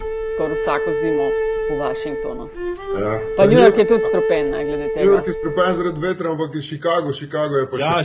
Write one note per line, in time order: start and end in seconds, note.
0.00 2.53 A4
2.54 2.77 F4
2.77 3.02 G4
3.05 6.10 A4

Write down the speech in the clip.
skoraj vsako zimo v Washingtonu. Ja. Pa New York je tudi stropen, ne, glede tega. New York je strupen zaradi vetra, ampak je Chicago, Chicago je pa Ja, še.